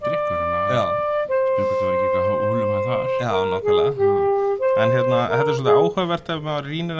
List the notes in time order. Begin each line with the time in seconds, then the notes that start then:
0.00 D5
1.27 C5
3.29 A#4
3.61 G#4
3.94 G4
4.58 C5
5.27 A#4
5.62 G#4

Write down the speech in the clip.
drikkur hann að já, spyrum hvort það var ekki eitthvað húlum hæð þar. Já, nákvæmlega. En hérna, þetta er svolítið áhugavert ef maður rínir